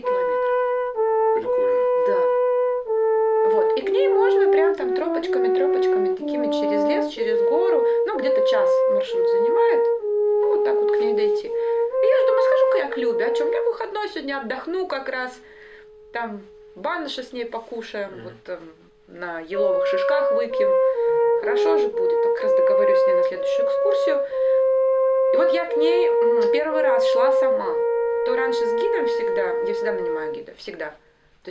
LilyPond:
\new Staff \with { instrumentName = "horn" } { \time 4/4 \tempo 4 = 63 b'4 a'8 b'4. a'4 | g'4 fis'16 e'16 fis'4 d'4 ais'8~ | ais'8 c''4 ais'4 gis'4. | ais'8 c''4 ais'4 gis'4.~ |
gis'1~ | gis'8 cis''4 c''8 ais'8 gis'8 ais'8 c''8~ | c''8 cis''4 c''4. ais'4 | c''4 ais'2. | }